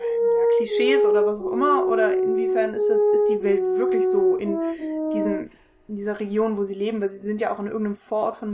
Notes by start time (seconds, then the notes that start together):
0.00 A#4
0.67 G#4
1.39 F#4
2.72 G#4
3.39 F#4
4.43 E4
4.78 D#4